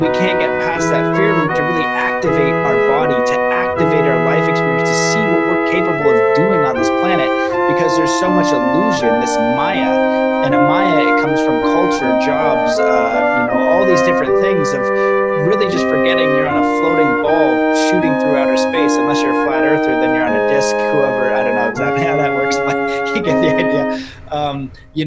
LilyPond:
<<
  \new Staff \with { instrumentName = "trumpet" } { \time 4/4 \tempo 4 = 80 b'4. cis''8 dis''4 e''4 | dis''4 e''2.~ | e''4 g''4 a''2 | g''2 f''4 g''4~ |
g''4 f''4 dis''4 d''4~ | d''4 dis''4 f''4 g''4 | gis''2 g''4 gis''4~ | gis''4 f''2 dis''4 | }
  \new Staff \with { instrumentName = "horn" } { \time 4/4 fis'4 gis'8 ais'8 b'2~ | b'1 | c''2. d''4~ | d''4 c''4. ais'4. |
dis''4. d''8 c''4 b'4~ | b'4 c''4 ais'2 | c''4 ais'2 c''4~ | c''4 gis'2. | }
  \new Staff \with { instrumentName = "trombone" } { \time 4/4 dis'4 e'4 fis'4 gis'4 | fis'4 gis'2. | a'4 g'4 f'2 | d'4 dis'4 f'4 dis'8 f'8 |
dis'8 d'8 c'8 d'8 dis'8 f'8 g'4~ | g'2 f'4 dis'4~ | dis'4 f'4 dis'2~ | dis'4 cis'2 dis'4 | }
  \new Staff \with { instrumentName = "tuba" } { \time 4/4 b4 e4 b4 e8 gis8 | b4 e2 e'4 | a4 e'4 f'8 e'8 d'8 c'8 | ais4 c'4 d'4 dis'8 d'8 |
c'8 ais8 a8 b8 c'4 g4~ | g4 c'4 d'4 dis'4 | c'4 d'4 dis'4 gis4~ | gis4 cis4 cis'4 c'4 | }
>>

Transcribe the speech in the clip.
we can't get past that fear loop to really activate our body, to activate our life experience, to see what we're capable of doing on this planet because there's so much illusion, this Maya. And a Maya, it comes from culture, jobs, uh, you know, all these different things of really just forgetting you're on a floating ball shooting through outer space. Unless you're a flat earther, then you're on a disc. Whoever, I don't know exactly how that works, but you get the idea. Um, you